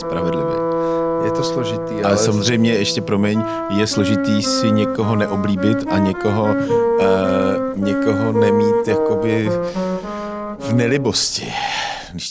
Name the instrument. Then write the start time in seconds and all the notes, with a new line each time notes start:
bassoon
0.00 E3
3.32 E4
3.90 C#4
4.42 C4
5.00 G#3
5.54 C#4
5.85 D#4
6.12 F4
6.41 C#4
6.67 A#3
7.19 C4
7.80 C#4
8.32 A#3
8.85 D#3
9.44 F3
9.73 F#3
10.02 G#3
10.56 C#3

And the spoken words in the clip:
spravedlivý. Je to složitý, ale... Ale samozřejmě ještě, promiň, je složitý si někoho neoblíbit a někoho, uh, někoho nemít jakoby v nelibosti. Když